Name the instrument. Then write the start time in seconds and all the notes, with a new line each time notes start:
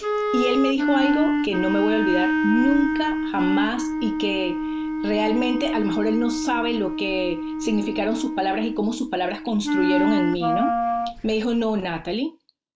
clarinet
0.00 G#4
0.75 D4
1.49 D#4
3.33 D4
3.68 D#4
9.63 D4
10.39 A#3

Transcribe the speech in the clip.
Y él me dijo algo que no me voy a olvidar nunca, jamás y que realmente a lo mejor él no sabe lo que significaron sus palabras y cómo sus palabras construyeron en mí, ¿no? Me dijo, no, Natalie,